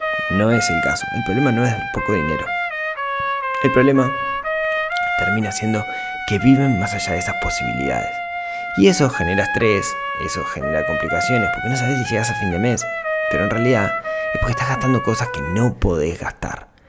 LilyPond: \new Staff \with { instrumentName = "trumpet" } { \time 4/4 \tempo 4 = 122 dis''4 f''4 g''2 | c''4 f''8 dis''8 cis''4 c''4 | cis''4 dis''4 f''4 fis''4~ | fis''4 f''2.~ |
f''2 fis''8 gis''4 cis''8~ | cis''4. dis''4 f''4 fis''8~ | fis''8 gis''4 fis''8 e''8 dis''4 e''8~ | e''8 dis''4 cis''4. b'4 | }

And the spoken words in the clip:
no es el caso. El problema no es el poco dinero. El problema termina siendo que viven más allá de esas posibilidades. Y eso genera estrés, eso genera complicaciones, porque no sabes si llegas a fin de mes. Pero en realidad es porque estás gastando cosas que no podés gastar.